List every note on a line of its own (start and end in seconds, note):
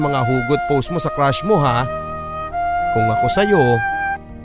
0.00 0.82 F5
0.85 2.51 D#5
2.51 3.33 F5
3.33 4.17 G5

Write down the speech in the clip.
mga hugot post mo sa crush mo ha. Kung ako sa'yo,